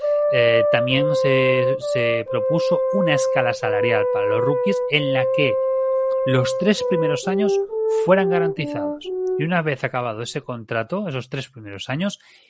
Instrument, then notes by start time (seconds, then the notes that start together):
horn
0.00 D5
0.90 C5
1.80 D5
2.26 C5
3.60 B4
4.96 C5
6.76 B4
7.23 G4
7.69 A4
8.10 G4
8.57 D4
9.04 F#4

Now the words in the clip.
Eh, también se, se, propuso una escala salarial para los rookies en la que los tres primeros años fueran garantizados. Y una vez acabado ese contrato, esos tres primeros años,